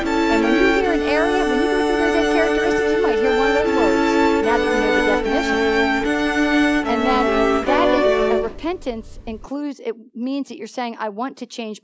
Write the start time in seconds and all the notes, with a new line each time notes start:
0.00 C#4 E4 A4 A5
0.42 G5
0.83 D4 F#5
3.23 G5
3.63 C#4 E4 A5
4.43 B3 D4 F#5
5.23 A3 C#4 G5
6.03 D4 F#5
6.83 A3 C#4 E5
7.23 G4
7.64 B3 D4 F#4 D5
8.02 A3 F#4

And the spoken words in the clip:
And when you hear an area, when you go through those eight characteristics, you might hear one of those words now that you know the definitions. And then that a repentance includes, it means that you're saying, I want to change